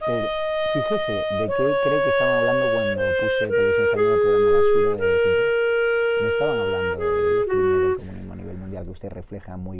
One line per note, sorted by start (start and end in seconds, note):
0.00 1.47 D#5
1.47 2.96 C#5
2.96 3.46 C5
3.48 3.95 A#4
3.95 4.95 G#4
4.98 6.97 A#4
6.97 7.46 G#4
7.46 7.96 F#4